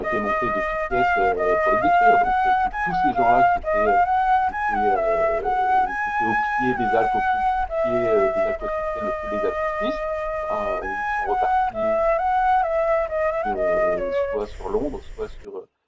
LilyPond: \new Staff \with { instrumentName = "flute" } { \time 4/4 \tempo 4 = 133 dis''2 f''4 dis''4 | f''4 fis''4 gis''8 fis''8 f''4 | dis''8 f''8 fis''4 gis''8 fis''8 e''4 | fis''4 gis''2 fis''4~ |
fis''4 e''2 dis''4~ | dis''1 | gis''4 fis''4 e''4 fis''4 | e''4 dis''8 e''16 fis''16 dis''4 cis''4 | }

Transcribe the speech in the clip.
été montés de toutes pièces pour les détruire. Donc tous ces gens-là qui étaient qui étaient qui étaient au pied des Alpes, au, au pied des Alpes autrichiennes, au pied des Alpes suisses, ben, ils sont repartis euh, soit sur Londres, soit sur,